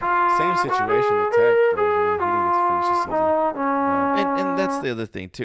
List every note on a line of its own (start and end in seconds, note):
0.01 0.67 F4
0.69 0.88 F#4
0.88 1.31 G#4
1.31 1.75 A#4
1.76 2.19 G#4
2.19 3.08 F4
3.10 3.55 D#4
3.55 4.84 C#4